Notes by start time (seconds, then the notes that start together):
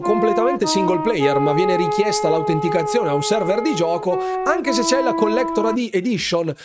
0.00 F4
0.59 D#4
1.17 G#4
4.05 F#4
4.61 E4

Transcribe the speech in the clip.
completamente single player, ma viene richiesta l'autenticazione a un server di gioco, anche se c'è la Collector Edition